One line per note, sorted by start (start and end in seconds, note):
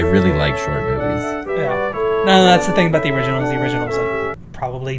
0.00 0.23 A3
0.00 1.44 A4
0.00 0.94 C#5
0.00 0.99 E5
0.24 0.48 B3
0.48 0.72 C#4
0.72 0.96 A3
0.94 1.44 D4
0.94 1.19 D5
0.94 1.47 F#5
1.20 1.44 E5
1.44 1.93 G3
1.44 1.66 G4
1.44 1.94 B4
1.44 1.70 E5
1.66 1.90 F#4
1.66 1.93 D5
1.92 2.39 A3
1.92 2.41 E4
1.92 2.66 A4
1.92 2.41 C#5
2.39 2.87 B3
2.39 2.91 D4
2.39 2.91 D5
2.66 2.88 G#4
2.88 3.36 C#4
2.88 3.39 E4
2.88 4.09 A4
2.88 3.39 E5
3.36 3.85 D4
3.36 3.88 D4
3.36 3.86 F#5
3.86 4.34 A3
3.86 4.34 C#4
3.86 4.34 E5
4.09 4.33 G4